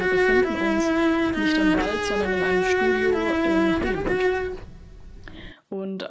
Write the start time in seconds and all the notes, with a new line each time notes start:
0.00 F#4
0.43 E4
1.33 D#4
1.80 G#4
2.24 F#4
3.13 E4
3.83 F#4
3.94 G4
4.07 F#4